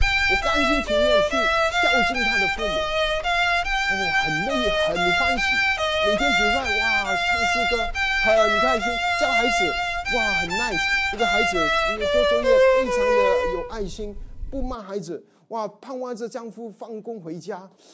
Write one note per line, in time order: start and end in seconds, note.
0.01 0.42 G5
0.42 0.85 E5
0.87 1.30 D5
1.30 1.71 E5
1.71 2.14 F5
2.14 2.56 G5
2.58 3.22 D#5
3.23 3.64 F5
3.64 4.49 G5
4.49 4.92 D#5
4.95 5.36 F5
5.36 5.77 G5
5.77 6.18 D#5
6.18 6.61 F5
6.64 7.04 G5
7.04 7.90 F5
7.94 8.36 G5
8.36 8.79 E5
8.79 10.05 F5
10.05 10.47 G5
10.50 10.71 A5
10.71 11.14 G5
11.18 11.54 F5
11.54 11.96 E5
12.00 12.42 D5
12.42 12.85 C5
12.85 13.70 B4